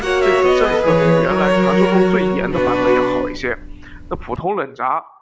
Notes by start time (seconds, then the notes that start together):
0.00 A#3 F#4 C#5 F#5
0.21 E5
0.41 B3 D#5
0.64 G#4 B4
0.71 A4
0.81 E3 G#4 C#5
1.25 F#3 F#4 A#4
2.50 B2 D4 F#4 B4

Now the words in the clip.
这次政策比原来传说中最严的版本要好一些。那普通冷轧、